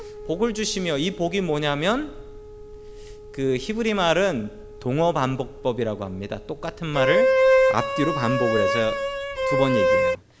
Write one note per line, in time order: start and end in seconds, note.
0.00 6.89 G#4
6.94 7.75 C5
7.75 9.35 C#5
9.35 10.15 C5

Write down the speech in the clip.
복을 주시며 이 복이 뭐냐면 그 히브리 말은 동어 반복법이라고 합니다. 똑같은 말을 앞뒤로 반복을 해서 두 번 얘기해요.